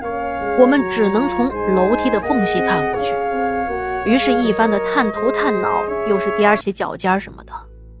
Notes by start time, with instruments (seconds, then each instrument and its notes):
0.00 tuba A#3, horn C#4, trumpet C#5, flute F5
0.40 tuba G#3
0.76 tuba F#3, horn F#4, flute A#5
1.14 horn F4
1.50 tuba G#3, horn D#4, trumpet C5, flute G#5
2.21 tuba A#3, horn G#4, trumpet D#5, flute F#5
2.55 tuba C4
2.93 tuba C#4, trumpet C#5, flute F5
3.31 tuba C4
3.67 tuba A#3, horn F#4, flute F#5
4.04 tuba G#3, horn G#4, flute F5
4.41 tuba F#3, horn A#4, flute D#5
5.14 tuba G#3, horn G#4, trumpet C5
5.87 tuba C#4, trumpet C#5, flute E5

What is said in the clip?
我们只能从楼梯的缝隙看过去，于是，一番的探头探脑，又是踮起脚尖什么的，